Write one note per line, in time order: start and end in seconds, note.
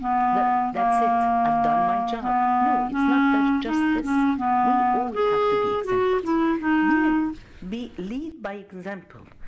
0.00 0.73 B3
0.73 2.19 A#3
2.20 2.90 B3
2.90 3.64 C#4
3.64 4.01 D#4
4.02 4.36 C#4
4.36 5.10 B3
5.13 5.84 G#4
5.84 6.21 F#4
6.23 6.59 E4
6.59 7.32 D#4